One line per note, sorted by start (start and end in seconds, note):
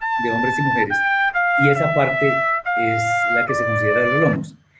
0.00 0.87 A5
0.89 1.32 G5
1.34 1.75 F5
1.75 2.62 E5
2.65 3.47 F5
3.47 4.34 D5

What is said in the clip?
de hombres y mujeres, y esa parte es la que se considera los lomos.